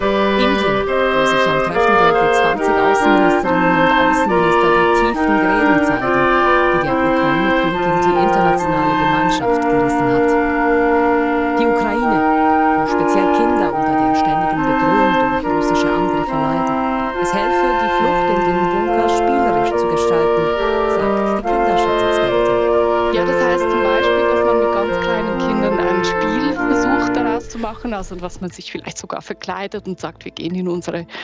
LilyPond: <<
  \new Staff \with { instrumentName = "flute" } { \time 4/4 \tempo 4 = 70 d''4 dis''4 f''4 g''4 | a''4 ais''4 g''2~ | g''4 a''8 g''8 a''4 f''4~ | f''2 g''4 gis''4 |
g''4 a''4 ais''2 | a''2 f''4 d''4~ | d''8 dis''8 f''8 dis''8 d''4 c''4 | d''4 c''2 ais'4 | }
  \new Staff \with { instrumentName = "oboe" } { \time 4/4 b'4 c''4 d''8 c''8 ais'4 | c''4 d''4 ais'4 d''4 | c''4. ais'8 c''4 ais'4~ | ais'1~ |
ais'4 c''4 ais'4 c''4~ | c''2. ais'4~ | ais'4 c''4. ais'8 a'8 c''8~ | c''8 ais'4. a'4 f'4 | }
  \new Staff \with { instrumentName = "clarinet" } { \time 4/4 g'2 gis'4 g'8 f'8 | dis'4 f'4 dis'4 f'4 | e'4 f'4 dis'4 d'4~ | d'2 dis'4 f'4 |
dis'2 f'4 c'4 | f'1 | g'4 f'2.~ | f'4. c'8 f'8 dis'8 d'4 | }
  \new Staff \with { instrumentName = "bassoon" } { \time 4/4 g4 c'4 ais4 dis'8 d'8 | c'4 ais4 dis'8 d'8 c'8 b8 | c'4 f2 ais4~ | ais2 dis'4 d'4 |
dis'4 c'4 d'4 e'4 | f'4 f4 a4 ais4 | a8 g8 a4 ais4 f8 a8 | ais4 f2 ais,4 | }
>>